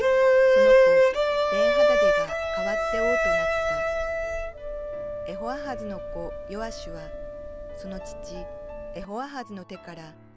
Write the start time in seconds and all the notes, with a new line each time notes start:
0.00 C5
1.14 D5
2.27 E5
4.52 D5